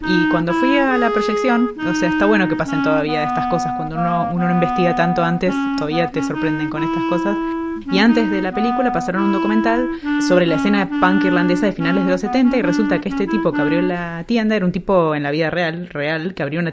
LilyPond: \new Staff \with { instrumentName = "clarinet" } { \time 4/4 \tempo 4 = 138 dis'4 e'4 gis'2 | dis'2 cis'4 b4~ | b4 ais4 b2~ | b8 cis'4 b8 cis'8 dis'4 e'8~ |
e'2 cis'8 dis'4 b8~ | b4 e'2 d'4 | cis'4 d'2 cis'4 | b8 cis'8 d'4 cis'8 e'8 d'4 | }